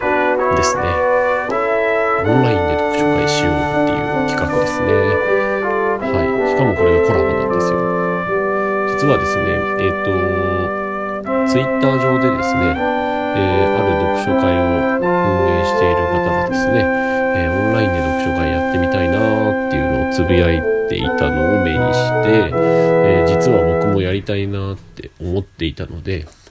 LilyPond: <<
  \new Staff \with { instrumentName = "trumpet" } { \time 4/4 \tempo 4 = 80 b'8 cis''8 d''4 e''4 fis''4~ | fis''2 d''2 | e''2 d''2~ | d''2. e''4~ |
e''8 f''8 g''2. | a''2 g''2~ | g''1 | fis''2 e''2 | }
  \new Staff \with { instrumentName = "horn" } { \time 4/4 fis'4 b'4 a'2~ | a'2 b'4. a'8 | g'4 a'2 g'4~ | g'1~ |
g'2 b'4 c''4~ | c''1~ | c''1 | a'8 c''8 b'8 a'8 gis'2 | }
  \new Staff \with { instrumentName = "trombone" } { \time 4/4 d'8 e'8 fis'4 e'4 d'4~ | d'2. g'8 f'8 | e'8 d'8 c'2 b4~ | b2. c'4~ |
c'4 d'2 e'4 | f'2 e'2~ | e'1~ | e'4 dis'4 b2 | }
  \new Staff \with { instrumentName = "tuba" } { \time 4/4 b2 cis'4 d'4 | d4 d'8 c'8 b8 a8 g4 | c'8 b8 a8 g8 f4 g4~ | g2. c'4~ |
c'4 b4 g4 c'4 | f8 g8 a8 f8 c'2~ | c'2. b8 a8 | b4 b,4 e2 | }
>>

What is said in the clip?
ですね。オンラインで読書会しようっていう企画ですね。はい。しかもこれがコラボなんですよ。実はですね、えっ、ー、と、ツイッター上でですね、えー、ある読書会を運営している方がですね、えー、オンラインで読書会やってみたいなっていうのをつぶやいていたのを目にして、え実は僕もやりたいなって思っていたので、